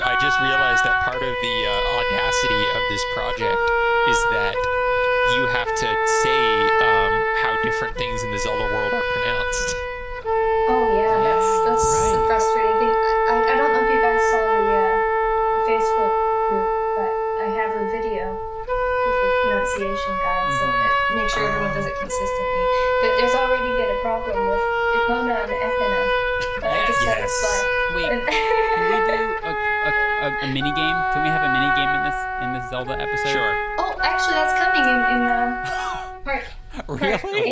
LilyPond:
\new Staff \with { instrumentName = "oboe" } { \time 4/4 \tempo 4 = 53 fis'4 b'2 ais'4 | b'4 a'2 b'4~ | b'4 a'2.~ | a'1~ |
a'8 b'4 cis''2 b'8~ | b'4. ais'4 b'4 cis''8 | b'4 a'4 gis'4 fis'4~ | fis'4 gis'4 fis'2 | }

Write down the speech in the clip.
I just realized that part of the uh, audacity of this project is that you have to say um, how different things in the Zelda world are pronounced. Oh yeah, Yeah, that's you're that's the frustrating thing. I I don't know if you guys saw the uh, the Facebook group, but I have a video with a pronunciation guide, so Mhm. that make sure everyone does Oh. it consistently. But there's already been a problem with Epona and Epina. Uh, Yes. just yes. Let it slide. Wait, can we do a, a, a, a mini game? Can we have a mini game in this in this Zelda episode? Sure. oh, actually, that's coming in in uh, part. really?